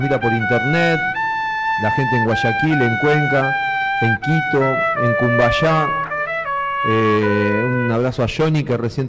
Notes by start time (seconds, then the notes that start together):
0.00 F#5
0.21 G5
0.40 F#5
1.14 A5
2.30 G5
2.69 F#5
3.41 G5
4.21 F#5
4.60 E5
4.95 D5
5.67 C#5
6.10 D5
6.26 E5
6.45 C#5
7.21 B4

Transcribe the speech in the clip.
mira por internet, la gente en Guayaquil, en Cuenca, en Quito, en Cumbayá. Eh, un abrazo a Johnny que recién